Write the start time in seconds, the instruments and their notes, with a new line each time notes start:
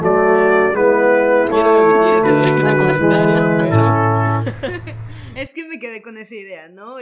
0.00 tuba F#3, trombone A3, horn F#4, trumpet D5
0.72 tuba G#3, trombone B3, horn E4, trumpet B4
1.49 tuba A3, trombone A3, trumpet C#5
2.22 tuba D3, horn F#4, trumpet B4
2.60 trombone G#3
2.80 trombone F#3
2.98 tuba E3, trombone G#3, horn E4
3.70 tuba A2, trombone C#4, trumpet A4